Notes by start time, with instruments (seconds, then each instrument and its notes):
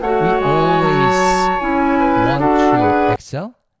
0.00 bassoon A3, clarinet F#4, oboe C#5, flute F#5
0.39 bassoon G#3, flute G#5
0.80 bassoon F#3, flute A5
1.59 bassoon C#4, clarinet E4, flute G#5
1.99 oboe B4
2.37 bassoon D4, clarinet F#4, oboe A4, flute F#5
2.78 clarinet G#4, oboe B4